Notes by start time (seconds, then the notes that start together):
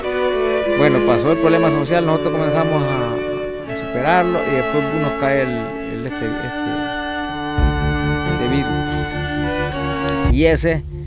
0.00 B3 F#4 B4 D5
0.32 A3
0.64 G#3 F4
1.22 A3 E4 A4 C#5
1.85 D3 F#4 D5
3.62 A3 C#4 E5
6.08 D4 F#5
7.29 D3
9.10 D4
9.42 B4
9.71 A#3 C#4 C#5